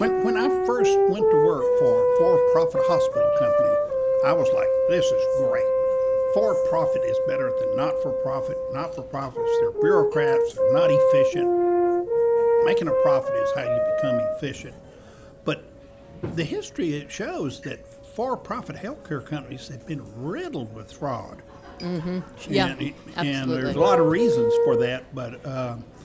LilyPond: \new Staff \with { instrumentName = "horn" } { \time 4/4 \tempo 4 = 77 fis'4 g'8 a'8 b'4. c''8 | d''4 c''2.~ | c''1 | ais'8 gis'8 ais'8 c''4 f'4 ais'8~ |
ais'8 c''8 cis''8 dis''4 cis''4.~ | cis''1~ | cis''1~ | cis''2~ cis''8 b'8 ais'4 | }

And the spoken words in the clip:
When, when I first went to work for a for-profit hospital company, I was like, "This is great. For-profit is better than not-for-profit. Not-for-profits, they're bureaucrats. They're not efficient. Making a profit is how you become efficient." But the history it shows that for-profit healthcare companies have been riddled with fraud. Yeah, and, and absolutely. there's a lot of reasons for that, but uh,